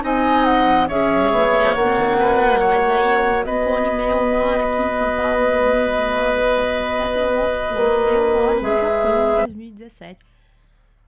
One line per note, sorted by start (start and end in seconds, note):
0.00 0.89 C4
0.00 0.86 D#4
0.00 0.87 D#5
0.00 0.44 G#5
0.44 0.87 F#5
0.87 1.31 C#4
0.87 1.75 G#4
0.87 2.16 C#5
0.87 1.73 E5
1.31 1.74 B3
1.73 3.45 A#3
1.73 8.60 F#4
1.73 3.43 F#5
2.19 2.59 B4
2.59 3.45 C#5
3.43 7.74 B3
3.43 9.45 B4
3.43 8.57 D#5
7.75 8.61 A#3
8.61 9.45 G#3
8.61 9.45 G#4
8.61 9.45 E5